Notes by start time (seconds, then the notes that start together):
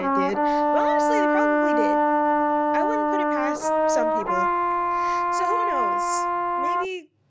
0.00 C#4
0.33 D4
3.60 D#4
4.26 F4